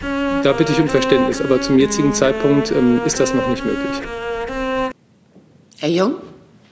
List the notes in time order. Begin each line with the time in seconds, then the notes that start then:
0.02 C#4
0.45 A#3
0.87 C4
1.34 C#4
1.79 G#3
2.25 A3
2.68 A#3
3.15 C4
3.57 C#4
4.04 A#3
4.48 C4